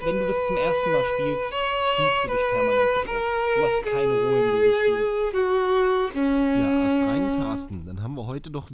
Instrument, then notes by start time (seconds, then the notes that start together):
violin
0.00 B4
1.51 C#5
2.27 B4
3.06 A#4
3.83 G#4
5.33 F#4
6.14 C#4